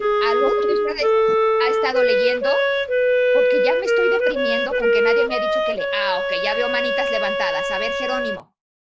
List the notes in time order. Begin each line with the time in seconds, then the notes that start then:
0.00 G#4
1.00 A4
1.92 B4
2.40 C#5
2.88 B4
3.84 A#4
4.20 B4
4.34 C#5
4.70 B4
4.80 A#4
5.28 D#5
5.76 C#5